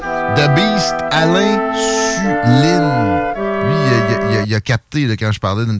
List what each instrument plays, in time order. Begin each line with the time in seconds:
0.00 bassoon E3, clarinet B3, oboe G4, flute E5
1.12 bassoon A3, clarinet C4, oboe A4
2.20 bassoon D3, flute F5
2.26 clarinet D4
2.80 oboe B4
3.34 bassoon G3, clarinet G4, oboe C#5, flute E5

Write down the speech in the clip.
The Beast Alain Suline. Lui, il a, il a- il a- il a capté là, quand je parlais d'une